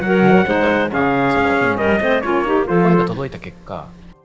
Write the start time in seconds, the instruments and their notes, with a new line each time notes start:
0.00 cello F#3, saxophone F#4, clarinet A#4, trumpet F#5
0.45 cello G#3, saxophone D#4, clarinet C5
0.88 cello C#3, saxophone C#4, clarinet G#4, trumpet F5
1.35 cello C#4
1.77 cello G3, clarinet A#4, trumpet D#5
2.00 cello A3, saxophone C4, clarinet C5
2.21 cello A#3, saxophone C#4, clarinet F4, trumpet C#5
2.45 saxophone D#4, clarinet G4
2.64 cello F3, saxophone F4, clarinet A4, trumpet C5